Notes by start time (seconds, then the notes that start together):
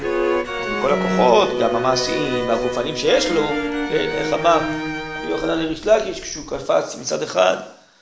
0.00 B3 F4 G#4 C#5
0.44 A#3 F#4 C#5 F#5
0.66 G#3
0.86 F#3 A#4 E5
1.31 B3 B4 D#5
3.04 A#3 D#4 F5
3.28 G#3
3.47 A#3 D4 A#4
3.71 F#5
3.90 D#3 D#4
4.37 G5